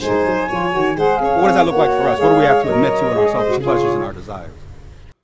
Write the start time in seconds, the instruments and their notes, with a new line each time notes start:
0.00 tuba G#3, saxophone D#4, violin C5, flute G#5
0.25 tuba F#3
0.48 tuba F3, saxophone F4, violin C#5
0.70 tuba D#3, saxophone F#4
0.95 tuba G#3, saxophone G#4, violin C5, flute F#5
1.17 tuba C#4, flute F5
1.24 violin C#5
1.44 tuba C4
1.70 tuba A#3, saxophone F#4, flute F#5
2.16 tuba G#3, saxophone G#4, flute F5
2.63 tuba F#3, saxophone A#4, flute D#5
3.12 tuba G#3, saxophone G#4
3.37 violin C5
3.48 saxophone F#4
3.56 tuba C#3, saxophone F4, violin G#4
3.64 flute C#5